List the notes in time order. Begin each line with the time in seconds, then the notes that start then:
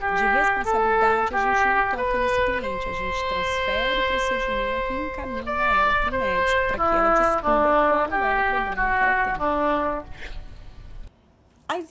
0.00 G4
0.64 A4
1.31 G4
1.97 B4
2.62 C5
5.46 D5
6.11 C5
6.77 E4
7.42 D4
8.10 G4
8.75 F#4
9.38 D4